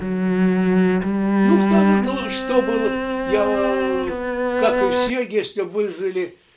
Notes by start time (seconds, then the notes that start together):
0.00 F#3
1.02 G3
2.04 C4
4.08 B3